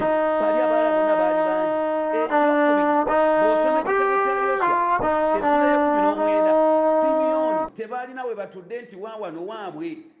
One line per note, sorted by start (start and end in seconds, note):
0.00 2.29 D#4
2.29 3.06 D4
3.08 3.85 D#4
3.86 4.61 G4
4.61 4.99 F4
5.02 5.40 D#4
5.41 6.15 D4
6.15 7.69 D#4